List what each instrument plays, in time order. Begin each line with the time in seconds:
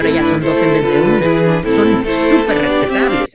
0.00 cello A2, viola C4, violin E4 A4
0.19 viola D4, violin B4
0.41 cello A3, viola E4, violin A4 C5
0.81 cello D3, viola F4, violin B4
1.21 cello E3, viola E4, violin G#4
1.44 viola D4
1.63 cello A2, viola C4, violin E4 A4
2.03 cello A3, viola E4, violin A4 C5
2.45 cello B3, viola D4, violin D5
2.68 violin G4
2.87 viola C4, cello C4, violin E5
3.07 viola D4, violin F5